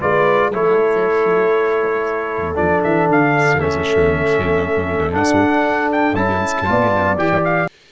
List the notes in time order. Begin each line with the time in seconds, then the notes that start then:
0.00 G#3 F4 B4 D5
0.53 A3 E4 A4 C#5
2.54 F3 D4 D5
2.83 E3 E5
3.08 D3 F5
3.58 A3 C#4 E5
5.11 D4 F#5
5.92 G5
6.15 C#4 E4 A5
6.65 B3 F4 D5
7.17 E3 G4 G5
7.44 F5